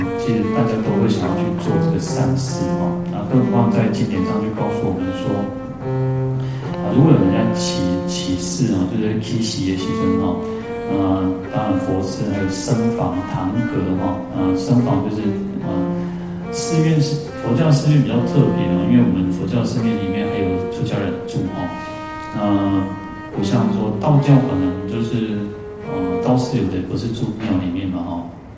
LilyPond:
\new Staff \with { instrumentName = "double bass" } { \time 4/4 \tempo 4 = 72 ais8 a8 g8 f8 e8 c8 f4 | g4 a8 ais8 c'4 c4 | f2.~ f8. a16~ | a8. ais4 c'4 d'8 ais8 dis'16~ |
dis'16 d'8 c'8 ais8 gis8 g8 f4 ais16~ | ais8. c'4 f2 ais16~ | ais4.~ ais16 dis'2~ dis'16 | g4 gis2 ais4 | }